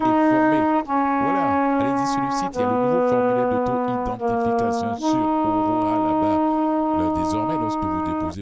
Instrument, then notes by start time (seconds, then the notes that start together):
saxophone
0.00 D#4
0.83 C#4
2.52 B3
4.17 A#3
4.98 D#4